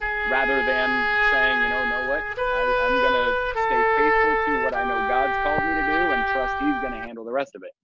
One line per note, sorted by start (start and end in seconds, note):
0.01 2.36 G#4
2.37 3.55 B4
3.55 4.72 A4
4.73 7.07 G4